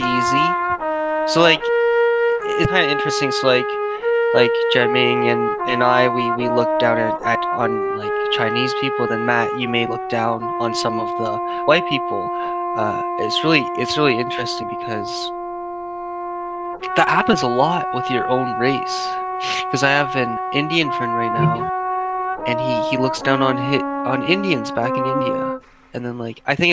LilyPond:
\new Staff \with { instrumentName = "trombone" } { \time 4/4 \tempo 4 = 75 f'4 dis'4 ais'4 gis'4~ | gis'4 ais'4 gis'4 f'4 | dis'4 f'8 g'8 gis'2 | fis'4 f'2.~ |
f'1~ | f'4 fis'2.~ | fis'2 f'4 fis'4 | dis'4 cis'2 c'4 | }